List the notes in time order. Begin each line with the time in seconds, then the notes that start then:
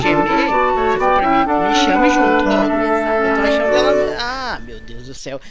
0.00 D4 F4 A4 A5
0.24 C#4 E4
0.47 B3 F#4 D5
0.74 A3 C#5
0.97 B3 D5 G5
1.20 C#4 E4 E5
1.44 D4 A4 F#5
1.73 C#4
1.93 B3 B4
2.18 A3
2.43 G3 E5
2.67 A3 A4
3.15 C#4
3.38 D5
3.64 D3 F#4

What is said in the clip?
gemer, se for pra mim, me chame junto logo. Exatamente. Eu tô achando ela. Ah, meu Deus do céu.